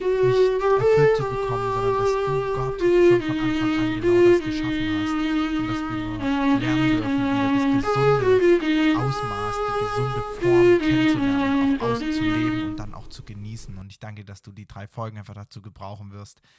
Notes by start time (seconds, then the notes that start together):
0.01 F#4
0.60 G4
0.80 A4
1.19 G4
2.79 F4
3.20 D#4
4.03 F4
4.39 D#4
6.19 C#4
6.60 D#4
7.02 C#4
7.83 G#4
8.21 F#4
8.39 F4
8.61 D#4
8.98 G#4
10.41 F4
10.79 D#4
11.17 C#4
11.81 A#3
12.00 D#4